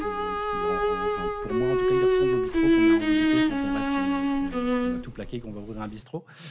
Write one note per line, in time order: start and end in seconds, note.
0.00 1.49 G#4
1.49 2.49 F#4
2.54 3.00 E4
3.00 3.49 D#4
3.49 4.49 C#4
4.52 5.02 B3